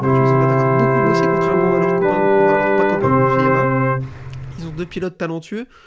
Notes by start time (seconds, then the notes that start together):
0.00 C3 E4 G4 C5
1.00 E3
1.51 F3
2.00 G3 D4 B4
3.00 C3 C4 C5